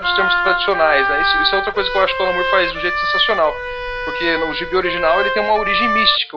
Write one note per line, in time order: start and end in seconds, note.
0.02 0.71 F4
0.71 1.74 G4
1.74 2.05 B4
2.05 2.74 C5
2.74 3.43 D5
3.43 4.81 B4
4.83 5.52 C5
5.55 6.18 D5